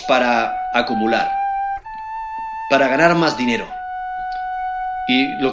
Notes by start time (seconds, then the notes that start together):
0.00 F#5
0.87 G5
1.83 A5
3.67 F#5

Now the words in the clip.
para acumular, para ganar más dinero. Y lo